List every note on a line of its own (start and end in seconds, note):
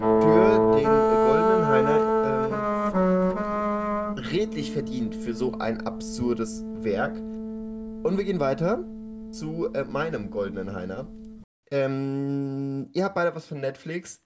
0.00 0.82 A2
0.82 2.49 A3
2.50 2.91 G#3
2.92 3.33 F#3
3.33 4.14 G#3
4.14 11.43 A3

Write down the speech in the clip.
für den goldenen Heiner. Ähm, redlich verdient für so ein absurdes Werk. Und wir gehen weiter zu äh, meinem goldenen Heiner. Ähm, ihr habt beide was von Netflix.